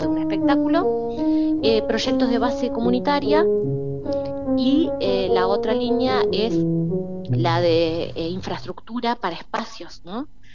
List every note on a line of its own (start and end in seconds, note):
0.00 0.41 D#4
0.41 0.81 D4
0.81 1.17 A#3
1.17 1.57 D#4
1.62 2.02 C#4
2.05 2.41 C4
2.41 2.82 C#4
2.82 3.23 F#3
3.24 3.62 G#3
3.62 4.03 C#3
4.05 4.45 C#4
4.45 4.84 C4
4.84 5.04 C#4
5.04 5.24 B3
5.28 5.67 A#3
5.67 5.86 B3
5.86 6.06 A#3
6.07 6.28 G#3
6.29 6.48 F#3
6.48 6.89 E3
6.89 7.28 F#3
7.28 7.69 B2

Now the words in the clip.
de un espectáculo. Eh, proyectos de base comunitaria. Y la otra línea es la de infraestructura para espacios, ¿no?